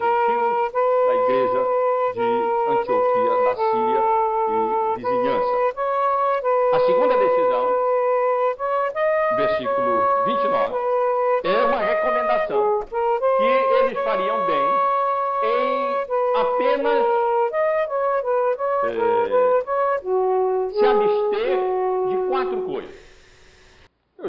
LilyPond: \new Staff \with { instrumentName = "saxophone" } { \time 4/4 \tempo 4 = 84 ais'4 b'2 ais'4 | b'4 a'2 b'4 | cis''4 b'2. | cis''8 dis''4 cis''4. b'4 |
cis''8 dis''4 gis'8 ais'8 c''4 cis''8~ | cis''2~ cis''8 b'4 ais'8~ | ais'8 dis''8 cis''8 b'8 cis''8 ais'8 b'8 cis''8 | fis'4 gis'4 fis'2 | }